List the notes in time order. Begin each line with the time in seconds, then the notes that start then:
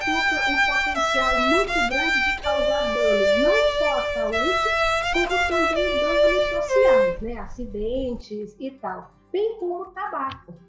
0.00 G5
0.94 E5
1.67 F5
1.90 G5
2.43 D5
4.32 E5
5.03 F5
5.13 G5
5.29 F5
5.51 E5
5.75 D5
6.68 C5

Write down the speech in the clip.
tem um, um potencial muito grande de causar danos, não só à saúde, como também danos sociais, né? acidentes e tal, bem como o tabaco.